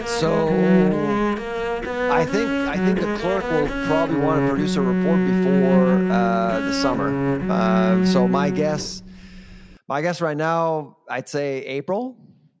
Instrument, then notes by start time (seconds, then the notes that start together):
cello
0.00 A#3
0.23 G#3
0.49 F#3
0.91 G#3
1.37 A#3
1.85 B3
2.27 C#4
2.73 F#3
2.99 G#3
3.19 A#3
3.41 B3
3.68 C#4
4.10 C#3
4.56 F#3
6.52 C#4
6.94 C#3
7.41 F#3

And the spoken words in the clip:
So I think I think the clerk will probably want to produce a report before uh, the summer. Uh, so my guess, my guess right now, I'd say April,